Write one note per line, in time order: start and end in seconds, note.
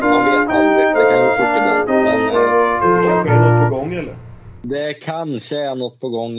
0.00 0.47 D4
0.00 0.46 F4
0.00 0.23 A#4
0.00 0.47 F5
0.23 0.47 G#4
0.46 1.39 D#4
0.46 0.94 D#4
0.46 0.94 G5
0.52 0.92 G4
0.92 1.36 A3
0.92 1.39 C5
0.92 1.86 F5
1.36 1.82 A#3
1.36 1.86 D4
1.36 1.64 A#4
1.66 1.89 G#4
1.86 2.29 C4
1.86 2.33 D#4
1.86 2.09 G4
1.86 2.33 D#5
2.09 2.33 A4
2.29 2.76 A#3
2.29 3.03 F4
2.29 2.80 D5
2.37 2.80 A#4
2.80 3.26 F3
2.80 3.26 A4
2.80 3.27 C5
3.06 3.26 D#4
3.26 3.73 A#2
3.26 3.72 D4
3.26 3.76 F4
3.26 3.74 A#4